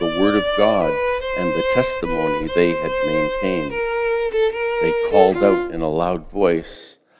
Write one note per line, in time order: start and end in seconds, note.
0.00 0.81 D5
0.81 1.20 B4
1.20 2.02 C5
2.03 2.44 B4
2.47 3.69 C5
3.69 4.31 A#4
4.32 4.52 A4
4.52 5.11 A#4
5.11 5.31 A4
5.34 5.75 F4